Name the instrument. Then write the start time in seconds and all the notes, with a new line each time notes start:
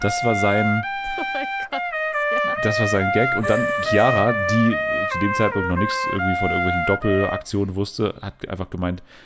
trumpet
0.00 F5
0.83 G5
1.71 F5
1.92 D#5
2.13 D5
2.56 D#5
2.98 F5
3.42 D5
3.85 D#5
4.27 D5
4.69 D#5
5.10 C5
5.51 A#4
5.75 C5
6.17 F5
7.01 D#5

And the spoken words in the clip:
Das war sein, oh mein Gott, ja. das war sein Gag. Und dann Chiara, die zu dem Zeitpunkt noch nichts irgendwie von irgendwelchen Doppelaktionen wusste, hat einfach gemeint,